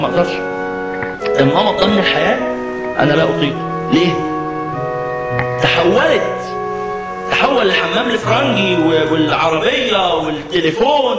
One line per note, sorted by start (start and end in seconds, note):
0.00 1.20 F#3
0.00 1.17 C#4
0.00 1.18 A#4
0.00 1.19 F#5
1.17 1.78 G#3
1.17 1.76 B3
1.17 2.35 G#4
1.17 2.37 E5
1.78 2.37 A#3
1.78 2.37 C#4
2.37 2.95 B3
2.37 2.96 D#4
2.37 2.95 F#4
2.37 3.55 D#5
2.95 4.12 E3
2.95 3.52 E4
2.95 3.54 G#4
3.52 7.64 F#4
3.52 4.72 A#4
3.52 4.73 C#5
4.13 4.72 D#3
4.72 5.29 C#3
4.72 6.47 B4
4.72 5.90 D#5
5.29 5.88 B2
5.91 8.23 F#3
5.91 8.24 C#5
6.47 7.06 G#4
7.08 8.25 A#4
7.65 8.22 E4
8.22 9.40 B2
8.22 9.40 D#4
8.22 9.43 F#4
8.22 9.42 B4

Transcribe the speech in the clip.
ما أقدرش. النمط ده من الحياة أنا لا اطيقه ليه؟ تحولت تحول الحمام الفرنجي والعربية والتليفون